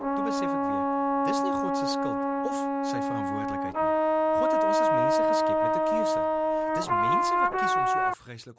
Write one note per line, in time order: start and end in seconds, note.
0.00 3.74 C#4
3.74 6.86 D#4
6.89 7.51 F4
7.52 8.14 F#4